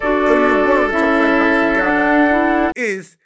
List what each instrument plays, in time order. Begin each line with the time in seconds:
0.00 bassoon D4, clarinet F#4, oboe A4, flute D5
0.91 bassoon C#4, clarinet E4, flute E5
1.81 bassoon D4, clarinet D4, flute F#5
2.30 clarinet E4